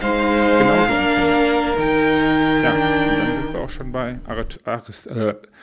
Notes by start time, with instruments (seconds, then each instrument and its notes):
0.00 cello G#3, viola D#4, violin C5 F5
0.87 cello A#3, viola D4, violin A#4
1.76 cello D#3, viola D#4, violin G5
2.63 viola D4